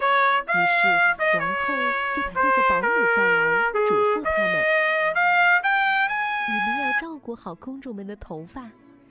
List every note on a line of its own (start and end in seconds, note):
0.00 0.45 C#5
0.47 1.17 F5
1.18 1.39 D#5
1.39 2.33 C#5
2.35 2.81 C5
2.81 3.74 A#4
3.74 4.20 G#4
4.24 5.14 D#5
5.14 5.61 F5
5.63 6.09 G5
6.09 7.02 G#5